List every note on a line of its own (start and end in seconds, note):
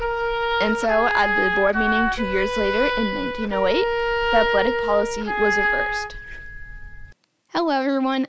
0.00 0.87 A#4
0.88 1.73 G#4
1.73 2.16 F#4
2.17 3.47 B4
3.50 5.24 A#4
5.26 6.13 G#4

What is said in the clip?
And so, at the board meeting two years later in 1908, the athletic policy was reversed. Hello, everyone.